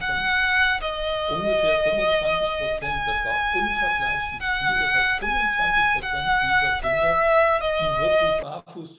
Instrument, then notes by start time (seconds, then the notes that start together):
violin
0.00 F#5
0.80 D#5
2.81 G#5
4.39 F#5
5.21 G#5
6.01 F#5
6.83 E5
7.60 D#5